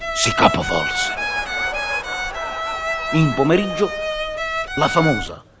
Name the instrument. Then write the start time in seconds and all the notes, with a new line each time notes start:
violin
0.00 E5
0.60 F#5
1.16 G#5
1.45 F#5
1.73 G#5
2.03 F#5
2.34 E5
3.52 D#5
4.37 E5
4.67 F#5